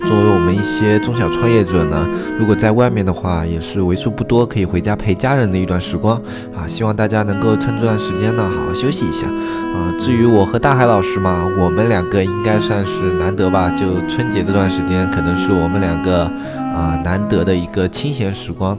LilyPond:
\new Staff \with { instrumentName = "clarinet" } { \time 4/4 \tempo 4 = 109 f'4 dis'4 f'4 fis'8 f'8 | dis'4 gis'2.~ | gis'1~ | gis'4~ gis'16 cis'4 fis'4.~ fis'16~ |
fis'16 e'2. fis'8.~ | fis'2~ fis'16 f'4 fis'8.~ | fis'16 cis'4 dis'4 cis'4.~ cis'16~ | cis'2 c'4 gis4 | }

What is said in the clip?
作为我们一些中小创业者呢，如果在外面的话，也是为数不多可以回家陪家人的一段时光啊。希望大家能够趁这段时间呢，好好休息一下啊。至于我和大海老师嘛，我们两个应该算是难得吧。就春节这段时间，可能是我们两个啊难得的一个清闲时光。